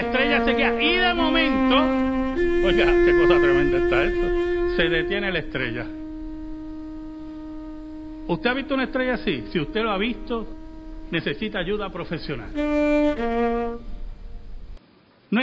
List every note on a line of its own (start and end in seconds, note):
0.00 1.16 A#3
1.16 2.36 C4
2.36 5.36 F4
5.36 12.55 D#4
12.55 13.15 D4
13.17 13.77 A#3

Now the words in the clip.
estrella seguía y de momento, oiga, qué cosa tremenda está eso, se detiene la estrella. ¿Usted ha visto una estrella así? Si usted lo ha visto, necesita ayuda profesional. No